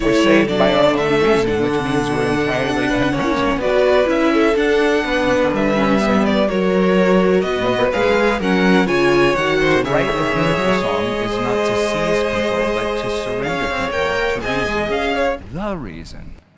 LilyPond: <<
  \new Staff \with { instrumentName = "violin" } { \time 4/4 \tempo 4 = 125 cis''4 d''4 e''4 fis''4~ | fis''2.~ fis''8 d''8~ | d''8 e''4 fis''2 e''8~ | e''4 d''8 cis''2 dis''8~ |
dis''8 f''4 fis''4 gis''4 fis''8~ | fis''8 e''2 dis''4.~ | dis''1 | f''4 g''4 gis''4 f''4 | }
  \new Staff \with { instrumentName = "violin" } { \time 4/4 a'1~ | a'2 b'8 cis''4 b'8~ | b'4 a'4. b'4.~ | b'4. ais'2 b'8~ |
b'4. ais'4 cis''4. | c''8 cis''2. c''8~ | c''1 | cis''2 dis''4. cis''8 | }
  \new Staff \with { instrumentName = "viola" } { \time 4/4 e'4 d'4. cis'8 d'4~ | d'2~ d'8 cis'4 fis'8~ | fis'8 e'4 d'2~ d'8 | cis'8 b4 fis'2~ fis'8~ |
fis'8 gis'4 cis'4 f'4 fis'8~ | fis'8 gis'2.~ gis'8~ | gis'1~ | gis'4 ais'4 gis'2 | }
  \new Staff \with { instrumentName = "cello" } { \time 4/4 a8 g8 fis8 d8 a4 d4~ | d4. d'4 ais4 b8~ | b8 cis'4 d'4 b4 g8~ | g4. fis2 b8~ |
b8 gis4 fis4 cis4 dis8~ | dis8 cis8 dis8 e8 fis8 gis4.~ | gis1 | cis'8 c'8 ais4 c'8 gis8 cis'4 | }
>>